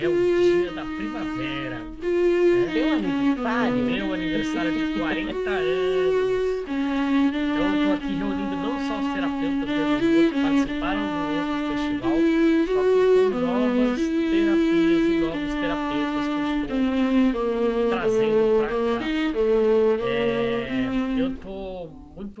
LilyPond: \new Staff \with { instrumentName = "viola" } { \time 4/4 \tempo 4 = 90 f'4 dis'2 f'4 | dis'8 cis'8 b4 dis'2 | fis'2 cis'4 d'4 | cis'2~ cis'8 d'8 e'8 cis'8 |
d'2 e'4 fis'4 | b4 e'2 d'4~ | d'4 c'4 ais4 a4 | ais8 dis'8 a4 ais4 c'4 | }